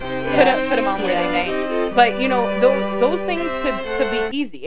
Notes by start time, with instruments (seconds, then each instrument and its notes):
0.00 cello C3, viola D#4, violin C5 G5
0.23 viola D4, violin B4
0.45 cello C4, viola D#4, violin C5
0.96 cello B3, viola D4, violin D5
1.21 violin F5
1.44 cello C4, viola D#4, violin G4 D#5
1.68 viola F4, violin A4
1.90 cello G3, viola G4, violin B4 D5
3.33 violin C5 E5
3.40 cello C4
3.83 cello A3, viola A4, violin F#5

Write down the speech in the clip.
Yeah. put a, put them on where Yeah. they may. But you know, those those things could could be easy.